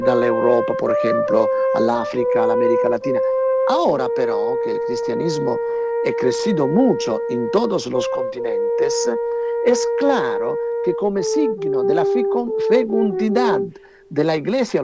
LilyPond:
\new Staff \with { instrumentName = "horn" } { \time 4/4 \tempo 4 = 140 c''2 d''4 c''4~ | c''8 d''8 b'2 c''4~ | c''4 ais'2.~ | ais'1~ |
ais'2~ ais'8 c''4 ais'8~ | ais'1~ | ais'2 a'4 g'4~ | g'4 a'4 g'8 fis'8 g'4 | }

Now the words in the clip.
dall'Europa, por ejemplo, all'África, all'América Latina. Ahora, pero, que el cristianismo ha crecido mucho en todos los continentes, es claro que como signo de la fecun- fecundidad de la iglesia